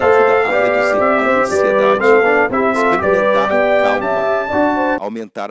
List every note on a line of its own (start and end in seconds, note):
0.00 0.48 A3
0.00 0.48 A4
0.00 0.48 C5
0.00 0.98 F5
0.48 0.98 B3
0.48 1.98 G4
0.48 1.24 D5
0.99 1.49 C4
0.99 1.49 E5
1.24 1.49 C5
1.50 1.99 G3
1.50 2.01 B4
1.50 2.00 D5
1.98 2.21 A3
1.98 2.23 C4
1.98 2.51 A4
1.98 2.50 F5
2.21 2.46 B3
2.21 2.49 D4
2.50 3.00 C4
2.50 2.74 E4
2.50 2.74 G4
2.50 3.02 E5
2.74 2.98 F4
2.74 2.99 A4
2.98 3.50 G3
2.98 4.47 G4
2.98 3.47 B4
2.98 3.50 D5
3.47 4.00 B3
3.47 3.97 D5
3.47 4.00 G5
4.00 4.50 C#4
4.00 4.48 E5
4.00 4.98 A5
4.48 4.98 D4
4.48 4.98 F#4
4.48 4.73 D5
4.75 4.98 C5